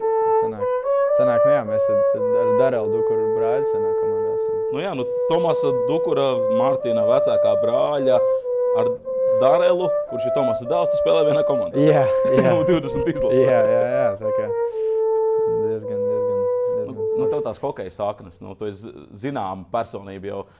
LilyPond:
\new Staff \with { instrumentName = "horn" } { \time 4/4 \tempo 4 = 110 a'4 b'8 cis''8 d''4 cis''4 | b'4 a'2.~ | a'4 b'2~ b'8 c''8~ | c''8 d''2 c''4 b'8~ |
b'8 c''4. d''8 e''4 d''8~ | d''4. c''2 ais'8 | c''4. d''8 c''8 ais'8 a'4~ | a'4 b'2 a'4 | }